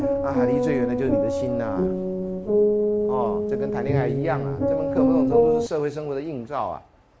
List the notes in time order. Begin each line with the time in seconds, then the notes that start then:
0.00 C#4
0.34 B3
1.08 C#4
1.76 F#3
2.46 G#3
3.88 C#3
4.60 C#4
4.95 C4
5.31 A#3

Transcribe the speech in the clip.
啊，离最远的就是你的心呐。哦，这跟谈恋爱一样啊，这门课某种程度是社会生活的映照啊。